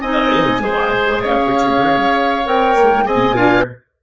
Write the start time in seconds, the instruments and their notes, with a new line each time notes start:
0.00 bassoon C4, clarinet D#4, oboe D#5, flute G#5
0.60 bassoon G#3, clarinet G#4, oboe C5
1.22 bassoon C#4, oboe C#5, flute F5
2.45 bassoon C4, clarinet A#4, flute G5
2.75 bassoon A#3
3.04 bassoon C4, clarinet G#4, oboe D#5, flute G#5
3.35 bassoon D4, clarinet F4, oboe F5